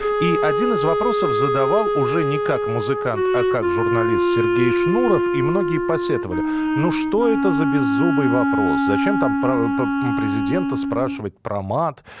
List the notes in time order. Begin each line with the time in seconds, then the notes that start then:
0.00 G#4
3.12 F#4
3.59 F4
6.27 D#4
7.15 C#4